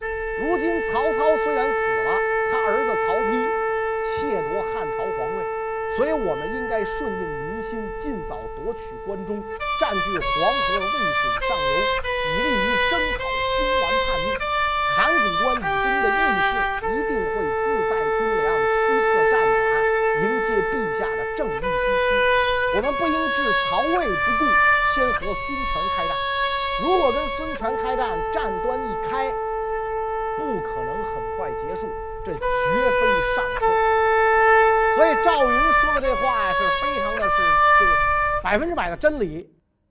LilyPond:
\new Staff \with { instrumentName = "oboe" } { \time 4/4 \tempo 4 = 50 a'1~ | a'1 | d''8 cis''8 d''8 c''8 b'4 c''4 | d''4 g'4 a'2~ |
a'2 b'4 cis''4 | d''4 cis''2 a'4~ | a'2. b'4 | a'4. d''8 cis''4 d''4 | }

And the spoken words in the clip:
如今曹操虽然死了，他儿子曹丕窃夺汉朝皇位，所以我们应该顺应民心，尽早夺取关中，占据黄河渭水上游，以利于征讨凶顽叛逆。函谷关以东的义士一定会自带军粮，驱策战马，迎接陛下的正义之师。我们不应置曹魏不顾，先和孙权开战。如果跟孙权开战，战端一开，不可能很快结束，这绝非上策！所以赵云说的这话呀，是非常的是就是百分之百的真理。